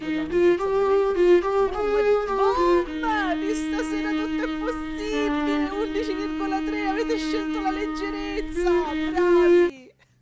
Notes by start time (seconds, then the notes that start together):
0.01 D#4
0.30 F4
0.58 G4
1.15 F4
1.42 G4
1.74 G#4
2.27 G4
2.56 F4
2.86 D#4
5.11 D4
5.71 D#4
8.55 F4
8.86 D#4
9.15 F4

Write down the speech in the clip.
per la lunghezza ovviamente, boom, boom, di stasera tutto è possibile, 11,3, avete scelto la leggerezza, bravi!